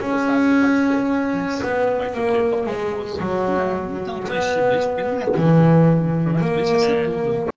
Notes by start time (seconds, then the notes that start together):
0.00 C#4
1.62 B3
2.14 A#3
2.66 G#3
3.20 F#3
4.28 B3
5.36 E3
6.40 A#3